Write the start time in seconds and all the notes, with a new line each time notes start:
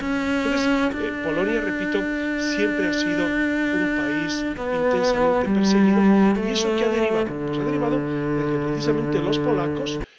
0.00 C#4
0.92 D4
4.56 B3
5.45 G3
6.35 A3
7.28 D3